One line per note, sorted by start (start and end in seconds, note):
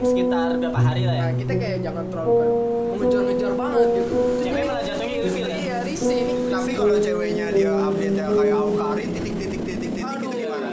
0.00 0.75 B3
0.76 1.48 B2
1.48 2.23 F#3
2.24 2.99 A#3
3.00 3.72 B3
3.72 4.09 A#3
4.12 4.50 B3
4.50 5.22 C#4
5.22 5.97 F#3
6.01 6.76 B3
6.76 7.50 G#3
7.50 8.25 G3
8.26 9.01 G#3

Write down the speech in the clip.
sekitar berapa hari lah ya nah kita kayak jangan terlalu kayak mengejar-ngejar banget gitu cewek malah jatuhnya ilfil ya iya risih Tapi kalau ceweknya dia update ya kayak Aukarin titik titik titik titik Aduh, itu gimana?